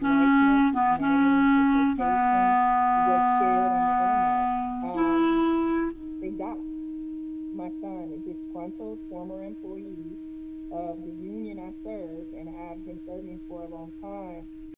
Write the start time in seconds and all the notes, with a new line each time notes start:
0.00 C#4
0.72 B3
0.98 C#4
1.96 B3
4.94 E4
5.92 D#4